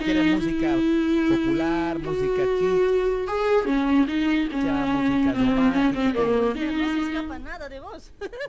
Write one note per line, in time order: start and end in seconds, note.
0.00 0.38 D#4
0.38 2.03 E4
2.04 3.27 F#4
3.27 3.65 G#4
3.65 4.06 C#4
4.07 4.48 D#4
4.51 5.33 C#4
5.33 5.72 C4
5.72 5.93 C#4
5.94 6.14 C4
6.14 6.55 A#3
6.55 7.37 D#4